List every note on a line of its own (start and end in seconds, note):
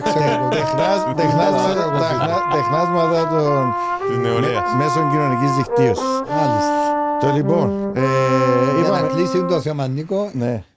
0.00 0.57 D4
0.59 1.16 D#4
1.16 1.72 D4
1.73 2.29 E4
2.30 3.15 F4
3.15 3.43 E4
3.44 4.00 F4
4.00 4.54 G4
4.54 5.67 F4
5.68 5.96 A#3
5.98 6.26 C4
6.27 7.40 D4
7.40 7.95 G3
7.95 9.65 C4